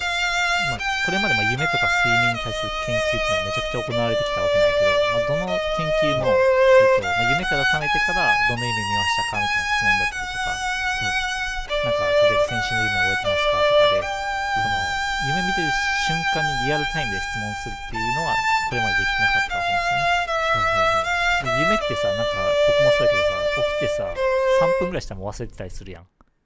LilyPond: \new Staff \with { instrumentName = "violin" } { \time 4/4 \tempo 4 = 77 f''4 g''4 f''4 dis''4~ | dis''4 d''2 dis''4 | c''4 f''8 fis''8 gis''4 ais''4 | gis''4 fis''2 d''4 |
fis''4 d''4 g''2~ | g''2. a''4 | g''4 f''4 e''4 f''8 e''8 | d''2. c''4 | }